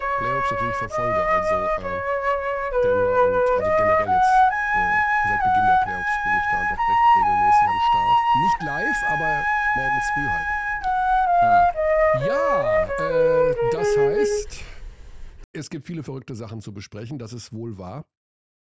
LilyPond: \new Staff \with { instrumentName = "flute" } { \time 4/4 \tempo 4 = 133 cis''2 dis''2 | cis''2 b'2 | dis''4 fis''4 gis''2 | fis''4 gis''2 ais''4 |
gis''4 ais''2 gis''4~ | gis''1 | fis''4 f''4 dis''4 cis''4 | dis''8 cis''8 b'4 ais'8 gis'4. | }